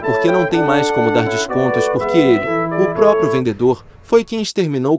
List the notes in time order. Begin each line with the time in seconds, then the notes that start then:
0.00 A3 E4 C#5 A5
0.27 G5
0.50 D4 A4 F#5
1.23 C#4 E4
1.48 B3 F#4 B4 D5
1.71 A3
1.97 G#3 B3 E5
2.23 F#3
2.43 E3 E4 A4
2.70 G#4 D5
2.95 A3 A4 C#5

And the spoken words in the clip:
porque não tem mais como dar descontos porque ele, o próprio vendedor, foi quem exterminou